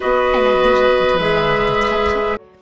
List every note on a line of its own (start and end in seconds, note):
0.00 1.19 B3
0.00 1.20 F#4
0.00 2.37 B4
0.00 1.19 D#5
1.19 2.37 G#3
1.19 2.37 G#4
1.19 2.37 E5